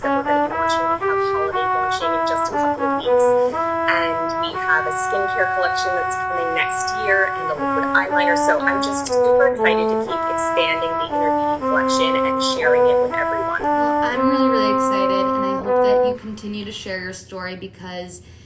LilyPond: \new Staff \with { instrumentName = "trombone" } { \time 4/4 \tempo 4 = 119 cis'8 d'8 e'4 g'4 fis'4 | e'4 d'8 cis'8 b4 e'4~ | e'4 fis'2.~ | fis'2. cis'4 |
d'4 cis'4 b4 a4 | e'2 d'4 c'4~ | c'4 b4 e'4 d'4 | c'2. b4 | }